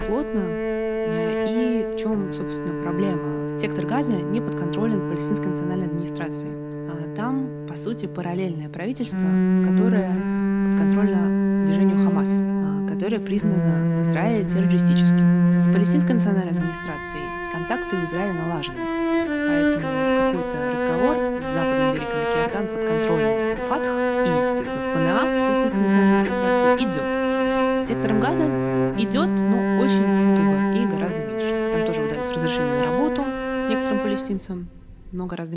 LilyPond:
\new Staff \with { instrumentName = "cello" } { \time 4/4 \tempo 4 = 56 a2 d2~ | d1~ | d8 fis4 g2~ g8~ | g8 e4 f2 f'8~ |
f'4. e'8 d'8 c'8 b4 | c'8 ais8 a4 b4 c'4 | g8 b8 c'4 c4 g4~ | g4 a4 b4 c'4 | }